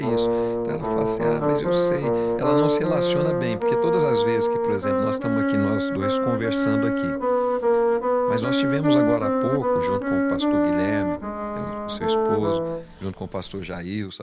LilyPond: \new Staff \with { instrumentName = "bassoon" } { \time 4/4 \tempo 4 = 150 ais,2 a,4 ais,8 d8 | f4 ais,4 d4 f4~ | f4 ais2. | c'4 cis'2 c'4 |
cis'2 b4 ais4 | b4 cis'4 d'4 c'4 | b4 cis'4 d'2 | gis2 a4 e4 | }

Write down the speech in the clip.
isso. Então, ela fala assim: ah, mas eu sei. Ela não se relaciona bem, porque todas as vezes que, por exemplo, nós estamos aqui, nós dois, conversando aqui. Mas nós tivemos agora há pouco, junto com o pastor Guilherme, né, o seu esposo, junto com o pastor Jailson,